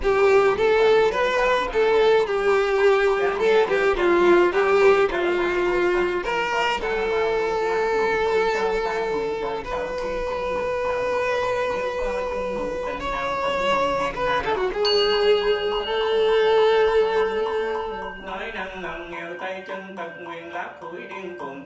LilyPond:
\new Staff \with { instrumentName = "violin" } { \time 4/4 \tempo 4 = 106 g'4 a'4 b'4 a'4 | g'2 a'8 g'8 f'4 | g'4 f'2 ais'4 | a'1~ |
a'4 b'2.~ | b'2. cis''4~ | cis''4 b'8 a'16 fis'16 gis'2 | a'1 | }